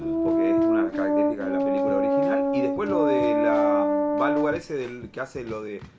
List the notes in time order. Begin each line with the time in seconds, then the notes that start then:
0.00 E4
0.92 D4
1.37 C#4
2.82 D4